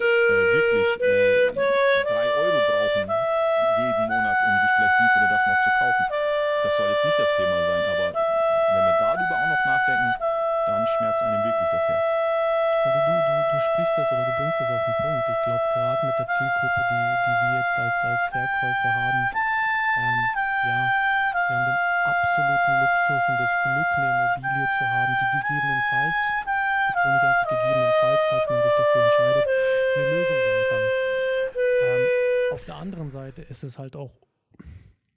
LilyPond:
\new Staff \with { instrumentName = "clarinet" } { \time 4/4 \tempo 4 = 59 ais'4 b'8 cis''8 d''4 e''4 | fis''2 d''2 | e''4 fis''4 e''2~ | e''1 |
f''2 g''4 a''4 | g''4 f''2. | g''4 gis''4 g''8 f''8 dis''4 | d''4 c''2 b'4 | }